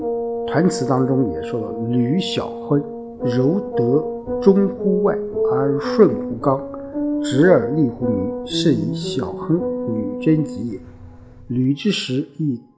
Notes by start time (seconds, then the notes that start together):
0.00 A#3
3.20 B3
3.71 A#3
4.26 B3
4.77 G#3
5.32 A3
5.83 B3
6.41 C#4
6.93 D4
7.43 A#3
8.01 B3
8.50 E3
9.02 F#3
9.57 B3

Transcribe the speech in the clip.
团词当中也说了：“女小亨，柔德忠乎外而顺乎刚，直而立乎民，是以小亨女贞吉也。履之时，亦